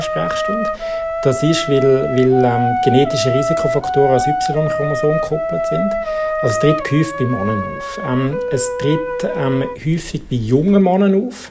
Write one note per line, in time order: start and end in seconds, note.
0.00 0.75 D#5
0.78 2.28 E5
2.29 3.04 F#5
3.04 3.79 E5
3.80 4.53 F#5
4.53 5.28 D#5
5.30 6.05 E5
6.05 6.79 D#5
6.79 8.29 C#5
8.30 9.80 B4